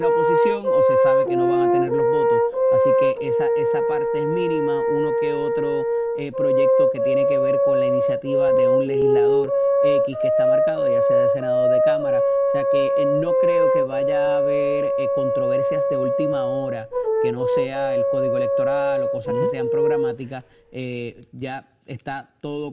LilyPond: \new Staff \with { instrumentName = "horn" } { \time 4/4 \tempo 4 = 95 ais'4 c''4 f'4 ais'4 | c''4 ais'2.~ | ais'2 c''4 cis''4~ | cis''4 c''4 gis'4 cis''4 |
dis''4 cis''4 dis''4 cis''4~ | cis''4 c''4 cis''2~ | cis''2~ cis''8. b'16 a'8 b'8 | cis''2~ cis''8 b'8 ais'4 | }